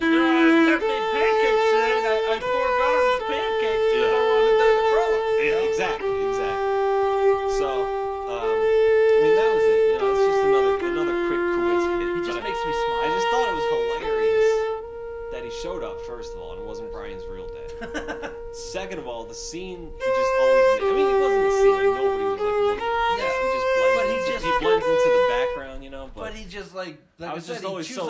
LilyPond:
\new Staff \with { instrumentName = "violin" } { \time 4/4 \tempo 4 = 75 e'4 a'2 b'4 | a'2.~ a'8 g'8~ | g'2~ g'8 a'4.~ | a'8 g'4 f'2 ais'8~ |
ais'4. a'4 ais'4.~ | ais'1~ | ais'4 c''4 g'2 | gis'8 ais'8 c''4. b'16 a'16 b'4 | }